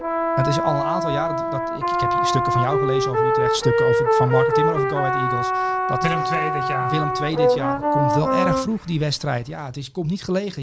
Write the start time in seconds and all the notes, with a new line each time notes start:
0.00 E4
1.81 F4
2.69 G4
3.13 A4
3.61 A#4
4.05 A4
4.29 A#4
4.50 A4
4.74 G4
4.96 F#4
7.35 B3
7.58 C#4
7.80 D4
8.22 C4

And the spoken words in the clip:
het is al een aantal jaren dat, ik, ik heb stukken van jou gelezen over Utrecht, stukken over, van Marco Timmer over Go Ahead Eagles. Dat Willem 2 dit jaar. Willem 2 dit jaar komt wel erg vroeg die wedstrijd. Ja, het is, komt niet gelegen.